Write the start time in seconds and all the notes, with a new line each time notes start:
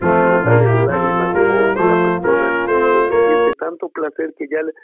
0.00 F3 A3 C4 F4
0.43 A#2 A#3 D4
0.64 E4 G4
0.86 F3 C4 F4 A4
1.34 G3 A#3 A#4
1.56 E4
1.75 F3 A3 F4 C5
2.23 A#3 C#4 A#4
2.67 A3 C4 C5
3.08 A#3 C#5